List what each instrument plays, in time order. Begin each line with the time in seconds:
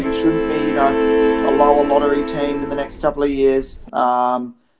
0.00 cello A3, viola C4, violin E4 A4